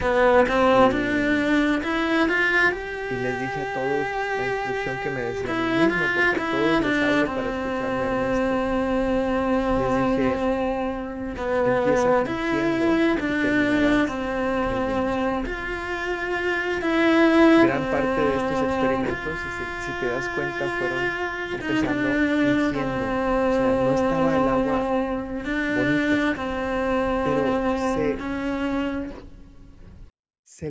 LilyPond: \new Staff \with { instrumentName = "cello" } { \time 4/4 \tempo 4 = 66 b8 c'8 d'4 e'8 f'8 g'4~ | g'2 e'8 f'8 e'8 d'8 | c'1~ | c'8 b4 e'4 d'4 c'8~ |
c'4 f'4. e'4 c'8~ | c'4 f'2~ f'8. dis'16 | d'4 c'2. | d'4 c'2 cis'4 | }